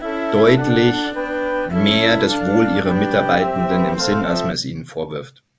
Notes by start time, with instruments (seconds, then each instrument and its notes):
0.00 bassoon C#4, cello E4, flute A4, clarinet E5
0.56 bassoon D4, cello D4, clarinet F#5
1.13 bassoon B3, flute B4, clarinet G5
1.70 bassoon C#4, cello E4, flute A4, clarinet E5
2.26 bassoon D4, cello D4, clarinet F5
2.84 bassoon B3, flute G4, clarinet G5
3.38 cello C4, bassoon C4, clarinet E5
3.68 bassoon B3
3.94 bassoon A3, flute C5, clarinet F5
4.22 bassoon F3, flute A4, clarinet E5